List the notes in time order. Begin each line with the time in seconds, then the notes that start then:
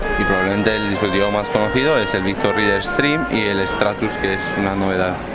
0.02 G#4
0.49 A#4
0.92 C5
1.40 A#4
2.36 A4
2.85 F4
3.30 A#4
4.02 G#4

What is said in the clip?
Y probablemente el dispositivo más conocido es el Victor Reader Stream y el Stratus, que es una novedad.